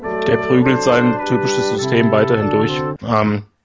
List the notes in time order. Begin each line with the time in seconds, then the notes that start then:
0.00 F#3 A3 A4 D5
0.60 D4 C5
1.18 G3 G4 B4
1.77 C3 E4 A4
2.37 D3 D4 F#4
2.66 C4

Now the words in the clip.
Der prügelt sein typisches System weiterhin durch. Ähm,